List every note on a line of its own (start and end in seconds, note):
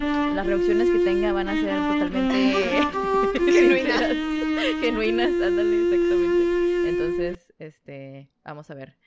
0.00 0.41 D4
0.43 1.46 F4
1.46 1.67 D#4
1.69 2.11 D4
2.12 2.52 C4
2.52 2.62 G4
2.63 2.70 A#3
2.70 2.91 D4
2.93 3.35 G4
3.38 3.77 F4
3.77 5.03 D#4
5.03 7.34 F4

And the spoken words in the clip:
Las reacciones que tenga van a ser totalmente genuinas. genuinas, ándale, exactamente. Entonces, este, vamos a ver.